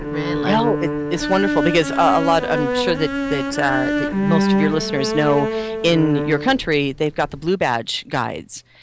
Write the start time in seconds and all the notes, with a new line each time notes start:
0.00 D3
1.19 D4
1.79 C#4
2.38 B3
2.95 C#4
3.53 D4
4.11 G3
4.70 A3
5.89 D3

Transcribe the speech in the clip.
Really? No, it, it's wonderful because uh, a lot. I'm sure that that, uh, that most of your listeners know in your country they've got the blue badge guides